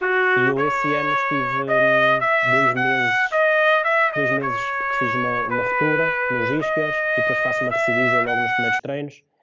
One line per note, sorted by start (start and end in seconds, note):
0.01 0.56 F#4
0.57 1.67 C#5
1.67 2.20 D#5
2.20 2.75 E5
2.75 3.30 F#5
3.31 3.84 D#5
3.84 4.11 E5
4.12 4.39 D#5
4.41 5.49 C#5
5.49 6.60 B4
6.60 7.70 D#5
7.70 8.25 E5
8.26 8.79 F#5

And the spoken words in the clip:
E eu esse ano estive hum, dois meses dois meses porque fiz uma, uma ruptura nos isquios e depois faço uma recidível logo nos primeiros treinos.